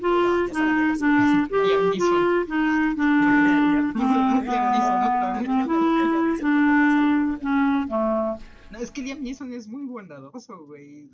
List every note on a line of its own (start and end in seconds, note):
0.00 0.49 F4
0.51 0.97 D#4
0.97 1.47 D4
1.49 1.96 G4
1.96 2.45 F4
2.46 2.95 D#4
2.95 3.93 D4
3.95 4.43 C4
4.43 5.42 B3
5.43 5.66 C4
5.66 6.39 E4
6.39 7.37 D4
7.41 7.87 C#4
7.87 8.37 A3